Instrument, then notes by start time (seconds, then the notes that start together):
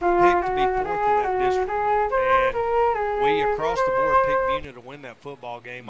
flute
0.01 F4
0.41 F#4
0.84 G#4
1.22 F#4
1.67 G#4
2.10 C5
2.53 A#4
2.94 G#4
3.58 A#4
3.76 C5